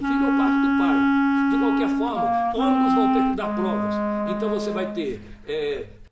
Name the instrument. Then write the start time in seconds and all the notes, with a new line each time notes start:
clarinet
0.00 C#4
2.12 A#3
2.55 C4
3.37 G#3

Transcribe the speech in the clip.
filho ou parte do pai. De qualquer forma, ambos vão ter que dar provas. Então você vai ter é,